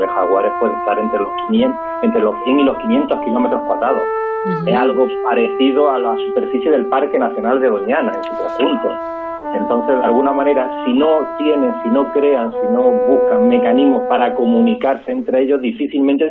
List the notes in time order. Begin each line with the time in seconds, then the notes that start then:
0.00 F4
1.55 E4
2.30 F4
2.70 E4
3.08 D4
3.86 A4
4.64 G4
7.91 E4
9.41 D4
10.98 E4
12.50 B3